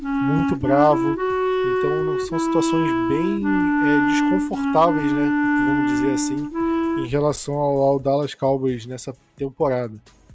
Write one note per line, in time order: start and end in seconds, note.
0.00 0.56 C#4
0.61 0.88 D4
0.88 1.16 E4
1.16 2.28 F#4
2.29 3.40 E4
3.40 4.50 D4
4.50 4.78 C#4
4.83 6.50 D4
6.50 7.07 E4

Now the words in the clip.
muito bravo. Então são situações bem é, desconfortáveis, né? Vamos dizer assim, em relação ao, ao Dallas Cowboys nessa temporada.